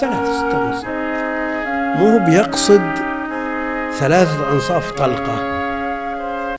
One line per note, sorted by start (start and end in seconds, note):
0.00 0.82 A#3
0.00 0.82 C#4
0.00 0.81 A#4
0.00 0.82 F#5
0.81 1.63 C4
0.81 1.64 D#4
0.81 2.45 G#4
0.81 1.65 D#5
1.63 3.27 C#4
1.63 2.46 C#4
1.63 2.47 F5
2.46 4.11 D#4
2.46 3.29 G4
2.46 4.93 D#5
3.28 4.10 C4
3.28 4.11 G#4
4.10 4.92 G#3
4.10 6.57 G#4
4.10 4.93 C5
4.93 6.57 C#4
4.93 6.16 C#5
4.93 6.57 F5
6.18 6.57 C5